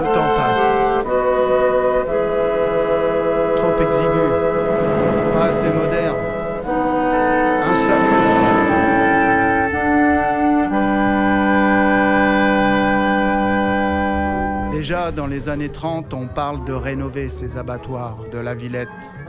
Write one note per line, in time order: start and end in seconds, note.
0.00 1.03 A3
0.00 0.53 A4
0.00 1.04 C5
0.00 1.02 F#5
0.54 1.05 G4
1.03 2.04 B3
1.03 2.06 F#4
1.03 7.11 B4
1.03 2.05 D#5
2.06 6.63 E3
2.06 6.63 G#4
2.06 6.62 E5
6.62 7.63 B3
6.62 7.64 D#4
6.62 7.64 F#5
7.11 10.67 A4
7.63 8.64 C4
7.63 9.67 E4
7.63 8.67 A5
8.67 9.70 C#4
8.67 9.69 G5
9.69 14.77 D4
9.69 10.69 D4
9.69 10.69 F#5
10.69 14.76 G3
10.69 14.79 B4
10.69 14.76 G5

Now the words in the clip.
Le temps passe. Trop exigu. Pas assez moderne. Insalubre. Déjà dans les années 30, on parle de rénover ces abattoirs de la Villette,